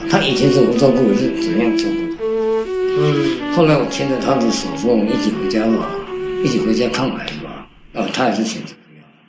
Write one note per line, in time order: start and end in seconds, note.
0.00 0.24 E4
0.27 0.72 F#4
0.72 1.21 B3
1.21 2.17 E4
2.19 2.65 A3
2.65 3.13 F#4
3.13 3.37 E4
3.39 3.62 D4
3.62 5.06 C#4
5.06 5.30 D4
5.33 5.55 F#4
5.55 5.67 E4
5.69 5.81 F#4
5.81 6.05 G4
6.07 7.03 F#4